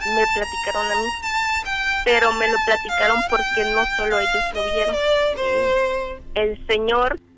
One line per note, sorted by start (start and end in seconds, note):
0.00 0.41 A5
0.41 1.22 A#5
1.22 1.63 A5
1.65 2.06 G5
2.07 2.88 A5
2.88 3.28 F5
3.28 4.10 G5
4.10 4.51 F5
4.54 4.93 D#5
4.93 5.34 D5
5.36 6.18 C5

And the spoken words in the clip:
me platicaron a mí. Pero me lo platicaron porque no solo ellos lo vieron. Oh. El señor